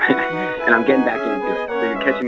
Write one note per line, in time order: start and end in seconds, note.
0.00 0.31 E4
0.00 0.57 F#4
0.00 1.09 B4
0.00 0.55 F#5
0.31 0.58 D#4
0.58 0.85 E4
0.58 0.86 E4
0.58 1.68 G#5
0.86 1.14 D#4
0.86 1.13 F#4
1.09 1.68 G#4
1.09 1.36 E5
1.15 1.40 C#4
1.40 1.67 B3
1.40 1.68 D#5
1.67 1.92 A#3
1.67 2.22 C#4
1.67 1.96 C#5
1.67 1.95 F#5
1.92 2.20 G#3
1.92 2.22 B4
1.92 2.22 E5